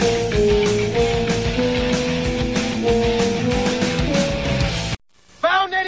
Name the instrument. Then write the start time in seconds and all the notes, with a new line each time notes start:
tuba
0.00 A#3
0.31 G#3
0.93 A#3
1.55 B3
2.82 A#3
3.43 B3
4.07 C#4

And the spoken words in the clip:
Found